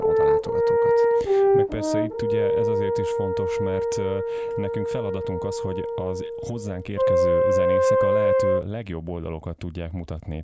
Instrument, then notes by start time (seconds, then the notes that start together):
horn
0.00 A4
0.44 A#4
1.25 G4
1.69 D#4
2.10 A#4
6.95 C5